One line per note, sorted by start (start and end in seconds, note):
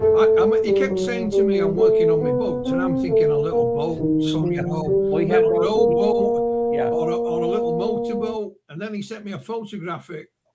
0.00 0.66 A3
0.66 0.88 G3
0.89 1.31 F#3
1.31 1.75 G3
1.77 2.20 A3
2.20 2.64 B3
2.64 3.08 C4
3.08 3.51 A3
3.51 3.95 A#3
3.99 4.41 D#3
4.41 4.85 F3
4.86 5.29 G3
5.29 5.73 A3
5.75 8.37 A#3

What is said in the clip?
I, I'm, he kept saying to me, "I'm working on my boat," and I'm thinking a little boat, some you know, Well, he had those, rowboat yeah, or a, or a little motorboat, and then he sent me a photographic